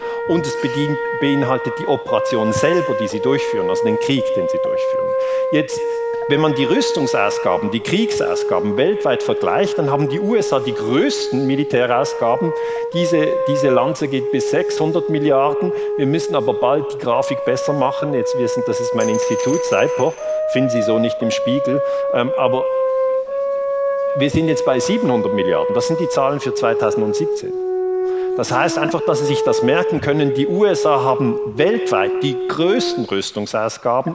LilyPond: \new Staff \with { instrumentName = "horn" } { \time 4/4 \tempo 4 = 58 ais'2 c''4 ais'4 | c''4. ais'2 gis'8~ | gis'2.~ gis'8 ais'8~ | ais'8 c''4 gis'2~ gis'8~ |
gis'8 cis''4 b'2 dis''8~ | dis''8 cis''4 c''4 cis''4 b'8~ | b'4. gis'4 fis'4 e'8 | a'4 gis'4. fis'4 f'8 | }